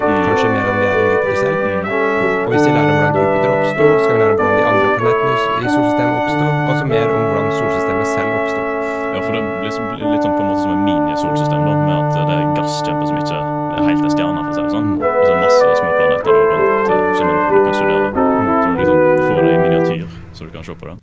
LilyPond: <<
  \new Staff \with { instrumentName = "trumpet" } { \time 4/4 \tempo 4 = 96 d''2. e''4 | fis''4 e''2 d''4 | cis''4 fis''2 e''4~ | e''1 |
fis''1~ | fis''1 | e''4 d''4 c''4 d''8 c''8 | b'4 a'4 b'4 g'4 | }
  \new Staff \with { instrumentName = "horn" } { \time 4/4 a'4 b'2 a'4~ | a'4 b'4 a'4. g'8 | a'1~ | a'1~ |
a'1~ | a'1 | b'2 a'2 | g'4 fis'8 e'8 fis'4 e'4 | }
  \new Staff \with { instrumentName = "trombone" } { \time 4/4 fis'2 g'4 cis'4 | d'2 cis'4 d'4 | e'4 d'2 cis'4~ | cis'1 |
d'1~ | d'1 | b2 e'4 d'4~ | d'4 dis'8 e'8 b2 | }
  \new Staff \with { instrumentName = "tuba" } { \time 4/4 d'8 c'8 b8 a8 g4. fis8 | d4 g4 a4 b4 | a4 d'4 d4 a4~ | a1 |
d'2 d2~ | d2 d'2 | gis2 a8 g8 fis4 | g4 c'4 dis4 e4 | }
>>